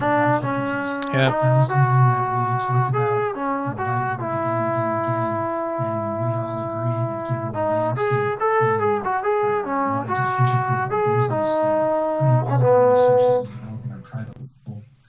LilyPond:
\new Staff \with { instrumentName = "trombone" } { \time 4/4 \tempo 4 = 143 d'4 cis'2 dis'4 | fis'2. gis'4 | cis'4 fis'4 e'2~ | e'1~ |
e'2 dis'4 gis'4 | a'4 gis'8 fis'8 gis'4 cis'4 | fis'2 gis'4 dis'4~ | dis'4.~ dis'16 cis'16 b2 | }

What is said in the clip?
of the dropship business Yeah, that was something that we talked about and whiteboarded again and again and again. And we all agree that given the landscape and uh, wanting to future proof our business, that putting all of our resources into developing our private label